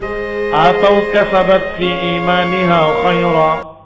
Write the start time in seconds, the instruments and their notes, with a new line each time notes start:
0.00 tuba G#3, viola G#4 C5, trumpet D#5
1.80 tuba C#4, viola C#5, trumpet F5
2.71 tuba A#3, viola A#4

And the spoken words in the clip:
Atau kasabat fi imaniha khaira